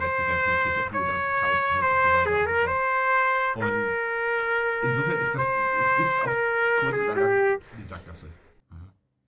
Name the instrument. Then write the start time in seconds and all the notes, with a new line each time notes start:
trumpet
0.00 C5
0.92 C#5
1.81 C5
2.25 G#4
2.46 A#4
2.67 C5
3.60 A#4
5.38 C5
6.26 A#4
6.92 G#4
7.16 G4